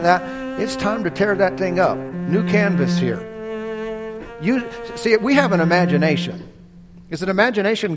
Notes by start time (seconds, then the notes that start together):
0.00 C4
1.06 C3
2.11 F3
3.13 A3
4.25 A#3
5.32 F3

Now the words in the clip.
that, it's time to tear that thing up new canvas here. You see, we have an imagination. Is an imagination